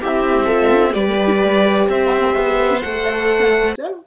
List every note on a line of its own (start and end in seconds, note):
0.00 0.94 C4
0.00 0.47 E4
0.00 0.44 G4
0.00 0.93 E5
0.44 0.91 F4
0.44 0.91 A4
0.91 1.88 G3
0.91 2.78 G4
0.91 1.89 B4
0.91 1.87 D5
1.88 2.35 C4
1.88 3.76 C5
1.88 2.80 E5
2.35 2.82 B3
2.80 3.76 A3
2.80 3.76 A4
2.80 3.74 F#5